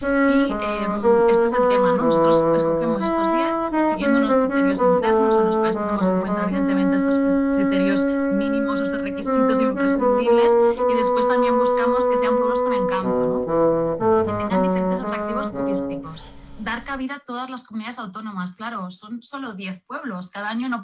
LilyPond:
\new Staff \with { instrumentName = "bassoon" } { \time 4/4 \tempo 4 = 120 cis'4 gis4 ais4 b4 | e2 e'4. dis'8 | cis'8 c'8 cis'8 b8 a4. gis8 | fis8 gis8 cis'2.~ |
cis'2~ cis'8 c'4 cis'8 | b8 ais4 b2~ b8~ | b2 b,4 e4 | a8 gis8 fis4 gis4 cis4 | }